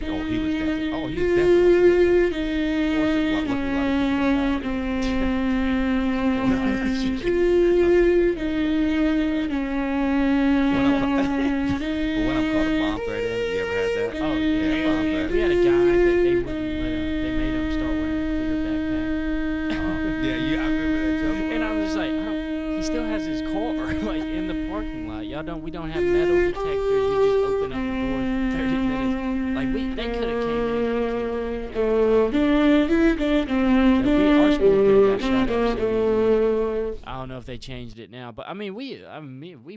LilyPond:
\new Staff \with { instrumentName = "viola" } { \time 4/4 \tempo 4 = 52 dis'4 f'4 dis'4 cis'4 | c'2~ c'16 f'4 dis'8.~ | dis'16 cis'2 dis'4 ais'8.~ | ais'16 dis'4 f'4 dis'4.~ dis'16~ |
dis'1~ | dis'2~ dis'8 f'8 g'4 | c'2 ais4. a8 | d'8 e'16 d'16 c'8 d'8 g8 c'16 ais16 a4 | }